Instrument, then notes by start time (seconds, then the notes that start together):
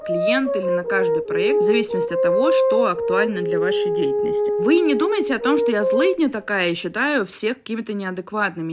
horn
0.00 D#5
0.43 C#5
0.62 C5
0.84 A#4
1.25 G#4
1.88 A#4
2.08 C5
2.93 A#4
3.31 G#4
5.39 A#4
5.79 C5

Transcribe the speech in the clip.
клиента или на каждый проект, в зависимости от того, что актуально для вашей деятельности. Вы не думайте о том, что я злыдня такая и считаю всех какими-то неадекватными.